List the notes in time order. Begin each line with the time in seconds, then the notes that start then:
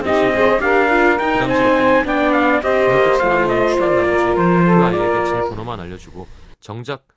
0.00 C4 D#4 G4 D#5
0.32 G#4 C5
0.59 D4 G4 A#4 F5
0.89 F4
1.18 D#4 G5
1.44 C4 C5 G#5
2.04 B3 D4 D5 G5
2.32 F5
2.62 C4 G4 C5 D#5
2.90 A#3
3.19 A3 F4 F5
3.48 D#5
3.78 A#3 D5
4.08 A#4
4.36 F3 C5
4.64 A4
4.92 A#3 A#4 D5